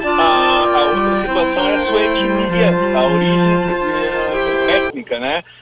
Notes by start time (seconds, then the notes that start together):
0.00 D4 F4 D5 A5
0.30 C4
0.61 A#3 G5
0.92 G3
1.25 C4 E4 C5
1.55 A#3 D4
1.85 A3 E4
2.18 G3
2.48 F3 F4 A5
2.79 G3
3.06 F3
3.71 F4
4.30 E4 G4 G5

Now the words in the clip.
a, a outra situação é a sua etnia, a origem uh, étnica, né?